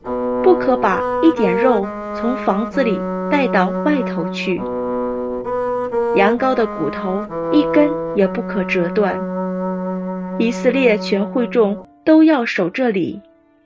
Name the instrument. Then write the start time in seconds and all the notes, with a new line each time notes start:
bassoon
0.04 B2
0.89 B3
1.36 A#3
1.81 G#3
2.72 F#3
4.56 B2
5.43 B3
5.90 A#3
6.37 G#3
7.28 E3
8.18 F#3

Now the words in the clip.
不可把一点肉从房子里带到外头去。羊羔的骨头一根也不可折断。以色列全会众都要守这里。